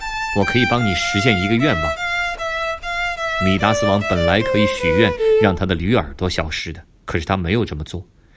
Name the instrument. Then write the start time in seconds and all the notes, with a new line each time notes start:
violin
0.00 A5
0.41 G5
0.77 F5
1.59 E5
1.96 F5
2.38 E5
2.82 F5
3.17 E5
3.59 D5
4.01 E5
4.15 D5
4.39 C5
4.78 B4
5.17 A4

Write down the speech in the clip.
我可以帮你实现一个愿望。”米达斯王本来可以许愿让他的驴耳朵消失的，可是他没有这么做。